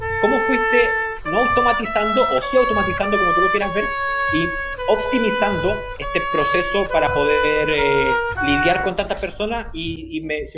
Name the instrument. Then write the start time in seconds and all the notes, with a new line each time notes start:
oboe
0.00 A4
1.24 D5
1.83 E5
2.41 C#5
3.02 D5
3.60 C#5
4.77 B4
6.00 C#5
6.89 B4
7.76 A#4
8.35 F#4